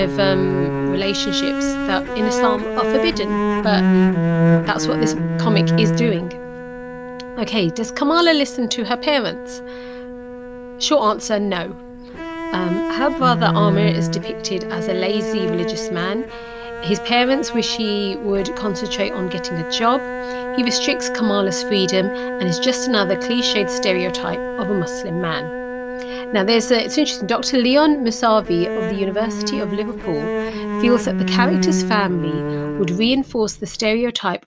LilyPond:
\new Staff \with { instrumentName = "cello" } { \time 4/4 \tempo 4 = 58 cis4 cis'4 b8 a8 gis8 fis8 | e8 dis8 e4 b2~ | b2.~ b8. e'16~ | e'8. e4 a2 ais16~ |
ais4.~ ais16 b2~ b16~ | b1~ | b2.~ b8 a8 | gis4 a8 gis8 fis4 d4 | }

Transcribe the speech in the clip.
of um, relationships that in Islam are forbidden. But that's what this comic is doing. Okay, does Kamala listen to her parents? Short answer no. Um, her brother Amir is depicted as a lazy religious man. His parents wish he would concentrate on getting a job. He restricts Kamala's freedom and is just another cliched stereotype of a Muslim man. Now, there's a, it's interesting. Dr. Leon Moosavi of the University of Liverpool feels that the character's family would reinforce the stereotype